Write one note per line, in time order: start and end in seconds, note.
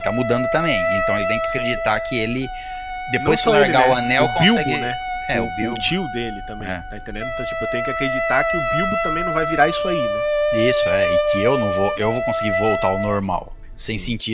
0.00 2.39 E5
2.39 7.19 F#5
7.19 9.59 E5
9.59 11.99 D5
12.00 13.20 E5